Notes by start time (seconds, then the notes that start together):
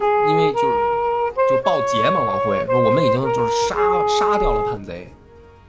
0.00 G#4
0.52 A#4
1.35 C5
1.62 C#5
2.66 C5
3.22 A#4
3.72 G#4